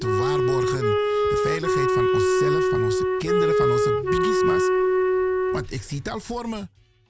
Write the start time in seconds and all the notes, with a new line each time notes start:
0.00 F#4
0.78 G#4
1.61 F#4
3.23 G#4
4.03 F#4